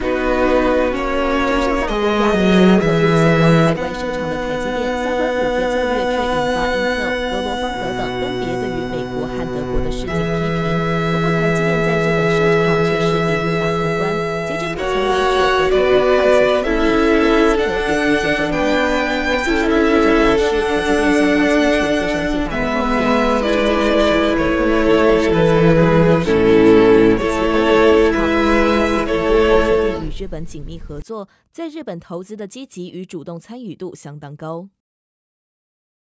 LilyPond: <<
  \new Staff \with { instrumentName = "violin" } { \time 4/4 \tempo 4 = 64 b'4 cis''4 dis''4 e''4 | fis''1~ | fis''2~ fis''8. e''4~ e''16~ | e''2.~ e''8. fis''16~ |
fis''8. d''4 e''4 fis''4 g''16~ | g''4 e''8. fis''2~ fis''16 | e''4 d''4 cis''4 b'4 | a'4 cis''4 e''4 cis''4 | }
  \new Staff \with { instrumentName = "violin" } { \time 4/4 fis'2 b'2~ | b'1~ | b'1~ | b'2.~ b'8. cis''16~ |
cis''8. b'4 a'2 b'16~ | b'8. a'2.~ a'16 | b'2~ b'8 a'4 gis'8 | e'4 a'4 b'4 a'4 | }
  \new Staff \with { instrumentName = "viola" } { \time 4/4 dis'4 cis'4 gis'2 | dis'1~ | dis'2~ dis'8. gis'4~ gis'16~ | gis'2.~ gis'8. fis'16~ |
fis'4.~ fis'16 e'4 d'4~ d'16~ | d'8. e'4 d'2~ d'16 | b4 e'2. | cis'4 e'2. | }
  \new Staff \with { instrumentName = "cello" } { \time 4/4 b4 ais4 gis8 fis8 e4 | b1~ | b16 b,2~ b,8 e4~ e16~ | e2.~ e8. ais16~ |
ais8. b4 cis'4 d'4 b16~ | b8. cis'4 d'2~ d'16 | gis2 a4 e4 | a,4 a4 gis4 a4 | }
>>